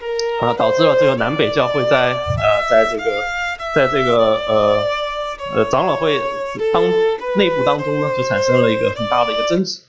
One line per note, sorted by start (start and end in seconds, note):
0.00 0.58 A#4
0.58 1.17 C5
1.17 2.37 D5
2.37 2.97 E5
2.98 3.58 F5
3.58 4.17 E5
4.17 5.37 D5
5.38 6.58 C#5
6.58 7.18 A4
7.19 7.78 B4
7.78 8.95 C5
8.95 9.55 D5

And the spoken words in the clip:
啊，导致了这个南北教会在呃在这个在这个呃呃长老会当内部当中呢，就产生了一个很大的一个争执。